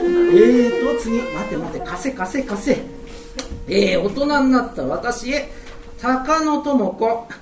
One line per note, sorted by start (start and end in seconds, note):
0.00 0.52 F4
0.52 1.05 A#4
1.07 1.58 C5
1.58 6.41 A#4